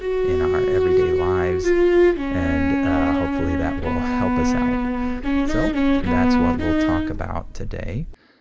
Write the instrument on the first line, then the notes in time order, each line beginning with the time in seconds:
viola
0.00 F#4
1.64 F4
2.16 C#4
3.84 B3
5.23 C#4
5.47 D#4
5.74 C#4
6.05 B3
6.58 D#4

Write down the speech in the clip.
in our everyday lives. And uh, hopefully, that will help us out. So, that's what we'll talk about today.